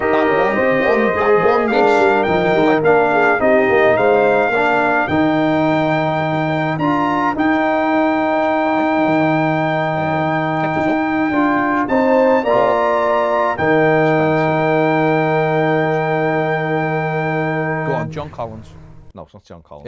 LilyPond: <<
  \new Staff \with { instrumentName = "trumpet" } { \time 4/4 \tempo 4 = 106 dis''2. f''4 | g''4 f''4 dis''4 f''4~ | f''4 g''2. | ais''4 g''2.~ |
g''1~ | g''4 a''4 ais''2 | g''1~ | g''1 | }
  \new Staff \with { instrumentName = "horn" } { \time 4/4 ais'4 c''2 ais'4~ | ais'4. gis'8 g'4 c''4 | ais'1~ | ais'1~ |
ais'1~ | ais'4 c''4 d''2 | ais'1~ | ais'1 | }
  \new Staff \with { instrumentName = "trombone" } { \time 4/4 g'2 gis'4 d'4 | dis'4 d'4 dis'2 | d'4 dis'2. | f'4 dis'2.~ |
dis'1 | f'4 dis'4 f'2 | dis'1~ | dis'1 | }
  \new Staff \with { instrumentName = "tuba" } { \time 4/4 dis'8 cis'8 c'8 ais8 gis8 ais8 gis8 g8 | f8 dis8 ais4 c'8 ais8 gis4 | ais4 dis2. | d'4 dis'2. |
dis2. dis'4 | d'4 c'4 ais2 | dis1~ | dis1 | }
>>